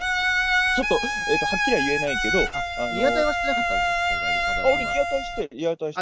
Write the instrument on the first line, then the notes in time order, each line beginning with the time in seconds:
violin
0.00 F#5
0.82 G#5
2.06 F#5
2.52 F5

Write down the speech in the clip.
ちょっと、えっと、はっきりは言えないけど、ああのリアタイはしてなかったんですよ、今回ね。ああ俺、リアタイして、リアタイした。